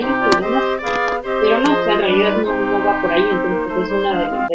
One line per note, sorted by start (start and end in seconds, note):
0.00 0.42 C3
0.00 0.20 D#4
0.00 0.41 G4
0.00 0.20 C5
0.20 0.40 F4
0.20 0.40 D5
0.40 0.81 C4
0.40 0.80 G4
0.40 0.77 C5
0.40 0.81 D#5
0.77 1.22 B3
0.77 1.21 G#4
0.77 1.18 D5
0.77 1.23 F5
1.22 1.63 C4
1.22 1.62 G4
1.22 2.04 C5
1.22 1.41 D#5
1.41 1.61 D5
1.62 2.04 F3
1.62 1.82 G#4
1.62 2.03 D#5
1.84 2.04 F4
2.03 2.44 G3
2.03 2.23 D4
2.03 2.45 B4
2.03 2.43 D5
2.23 2.33 D#4
2.33 2.43 F4
2.43 3.25 C3
2.43 4.06 D#4
2.43 3.67 G4
2.43 4.08 C5
3.28 3.48 C4
3.48 3.68 A#3
3.67 3.88 A3
3.67 4.28 C5
3.88 4.08 G3
4.08 4.48 G#3
4.08 4.28 D4
4.08 4.48 F5
4.28 4.48 C4
4.28 4.48 F4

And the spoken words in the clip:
hijo y demás. Pero no, o sea, en realidad no, no va por ahí, entonces es una de,